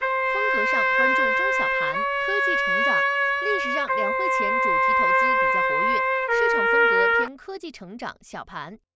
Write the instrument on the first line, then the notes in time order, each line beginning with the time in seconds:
trumpet
0.00 C5
1.93 C#5
3.88 C5
6.28 A#4